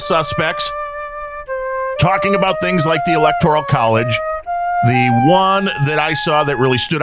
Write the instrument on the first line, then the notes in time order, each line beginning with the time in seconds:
flute
0.00 D5
1.47 C5
1.95 D5
2.45 D#5
2.94 F5
3.40 C#5
3.92 D#5
4.45 F5
4.92 G5
5.42 G#5